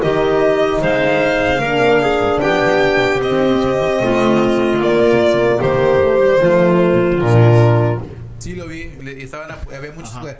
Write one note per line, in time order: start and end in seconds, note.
0.00 0.81 D#3
0.00 1.60 D#4
0.00 0.81 G4
0.00 0.81 D#5
0.81 1.59 G#3
0.81 1.61 C5
0.81 2.40 F5
1.59 2.39 A#3
1.59 3.21 D4
1.59 2.01 A#4
2.01 2.41 G#4
2.40 3.21 B3
2.40 4.01 G4
2.40 3.20 G5
3.21 4.00 C4
3.21 4.80 C4
3.21 4.82 D#5
4.00 4.79 A3
4.00 5.59 F4
4.79 5.59 A#3
4.79 5.99 A#3
4.79 5.61 D5
5.59 6.41 D#3
5.59 6.39 G4
5.59 7.19 C5
5.99 6.18 A3
6.18 6.38 G3
6.40 7.21 F3
6.40 7.19 A3
6.40 8.00 F4
7.19 8.01 A#2
7.19 7.99 D4
7.19 7.99 A#4